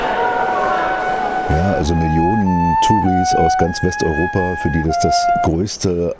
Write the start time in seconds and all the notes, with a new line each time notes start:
0.00 F#5
1.82 G#5
2.44 A5
3.04 F#5
3.64 G#5
4.87 F5